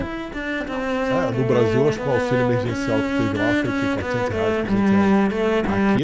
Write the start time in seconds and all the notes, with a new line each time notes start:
0.00 E4
0.33 D4
0.67 C4
1.32 A3
1.97 B3
2.68 C#4
3.35 D4
3.65 C#4
4.01 B3
4.31 A3
4.68 G3
5.30 A3
5.66 G3